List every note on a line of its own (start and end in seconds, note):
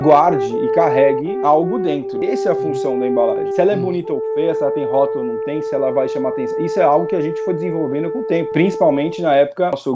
0.00 0.24 F#4
0.25 0.50 G4
0.50 1.25 A4
1.25 1.50 G4
1.51 2.00 F#4
2.00 4.00 G4
4.03 9.51 A4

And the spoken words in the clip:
guarde e carregue algo dentro. Essa é a função da embalagem. Se ela é bonita ou feia, se ela tem rótulo ou não tem, se ela vai chamar atenção. Isso é algo que a gente foi desenvolvendo com o tempo, principalmente na época do